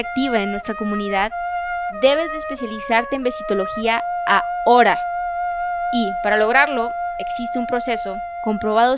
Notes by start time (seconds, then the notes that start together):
0.02 F5
0.62 D#5
1.29 F5
1.91 D#5
2.56 C#5
3.21 D#5
3.82 F5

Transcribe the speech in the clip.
activa en nuestra comunidad, debes de especializarte en besitología ahora. Y para lograrlo, existe un proceso comprobado